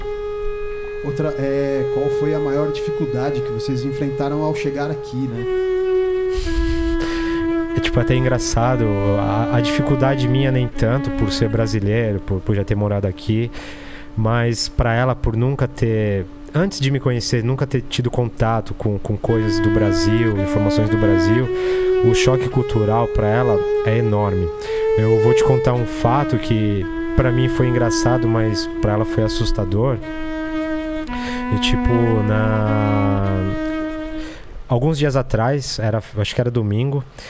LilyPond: \new Staff \with { instrumentName = "viola" } { \time 4/4 \tempo 4 = 56 gis'1~ | gis'4 fis'4 e'2 | d'2 cis'4 d'4~ | d'1~ |
d'2 e'4 d'8 e'8 | fis'4 gis'2 a'4 | dis'4 e'2. | dis'4 b4. cis'8 dis'4 | }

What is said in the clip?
Outra é qual foi a maior dificuldade que vocês enfrentaram ao chegar aqui, né? É tipo até engraçado, a, a dificuldade minha nem tanto por ser brasileiro, por, por já ter morado aqui, mas para ela por nunca ter, antes de me conhecer, nunca ter tido contato com, com coisas do Brasil, informações do Brasil, o choque cultural para ela é enorme. Eu vou te contar um fato que para mim foi engraçado, mas para ela foi assustador. E tipo, na alguns dias atrás, era, acho que era domingo,